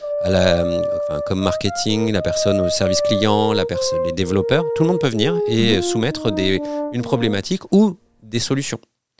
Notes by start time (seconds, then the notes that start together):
0.00 D5
1.38 D#5
1.64 F5
1.88 A#4
2.13 D#5
2.79 D5
3.26 A#4
3.71 C5
4.19 A#4
5.11 G#4
5.58 F4
6.06 D#4
6.52 D4
6.96 A#3